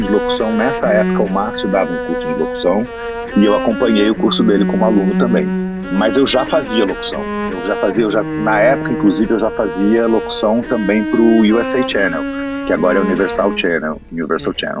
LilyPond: \new Staff \with { instrumentName = "cello" } { \time 4/4 \tempo 4 = 141 b4 ais4 fis4 b4~ | b2~ b8. ais4 c'16~ | c'8. cis'4 fis2~ fis16~ | fis4.~ fis16 cis'4 dis'8 cis'8 b16~ |
b16 ais8 gis4 ais4 dis4~ dis16~ | dis4.~ dis16 ais2~ ais16~ | ais4 dis'2 c'4 | cis'2 gis4 ais8 gis8 | }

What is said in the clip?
de locução, nessa época o Márcio dava um curso de locução e eu acompanhei o curso dele como aluno também. Mas eu já fazia locução. Eu já fazia, eu já, na época, inclusive, eu já fazia locução também para o USA Channel, que agora é Universal Channel, Universal uhum. Channel,